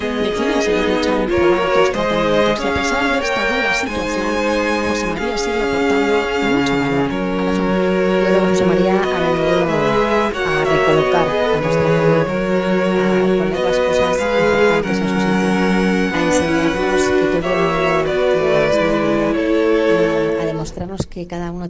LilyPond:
<<
  \new Staff \with { instrumentName = "violin" } { \time 4/4 \tempo 4 = 93 dis''2 cis''4 dis''4 | f''4 g''4 gis''2 | f''2. cis''4~ | cis''2 dis''4 e''4 |
fis''8 e''8 dis''4 cis''2~ | cis''4 dis''4 f''4 fis''4~ | fis''2. e''4 | d''2 cis''2 | }
  \new Staff \with { instrumentName = "violin" } { \time 4/4 gis'2 ais'4 c''4 | cis''2 c''2 | gis'2. ais'4~ | ais'2 b'2 |
cis''4. b'4. ais'4~ | ais'4 b'2 ais'4~ | ais'4 b'2 cis''4 | b'2 a'2 | }
  \new Staff \with { instrumentName = "viola" } { \time 4/4 b8 cis'8 dis'4 f'8 fis'8 gis'4~ | gis'4 ais'4 dis'2 | cis'1 | fis'2. gis'4 |
fis'4. gis'16 a'16 gis'4 fis'4~ | fis'2 gis'4 cis'4~ | cis'4 d'8 e'8 fis'4 g'8 fis'8~ | fis'4 e'2. | }
  \new Staff \with { instrumentName = "cello" } { \time 4/4 gis8 ais8 b4 ais4 gis4 | cis'4 ais4 gis2 | cis'2 cis4 fis4~ | fis2 b8 ais8 gis4 |
ais4 b4 e4 fis4~ | fis4 b4 gis4 fis4~ | fis4 b8 cis'8 d'4 ais4 | b8 a8 gis4 a2 | }
>>